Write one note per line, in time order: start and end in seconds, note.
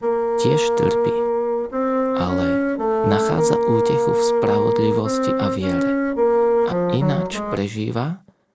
0.01 1.69 A#3
1.71 2.26 C4
2.26 2.78 C#4
2.78 3.34 A3
3.35 5.03 A#3
5.03 5.59 C4
5.60 6.15 C#4
6.15 6.69 A#3
6.69 6.97 F3
7.00 7.28 F#3
7.33 7.58 G#3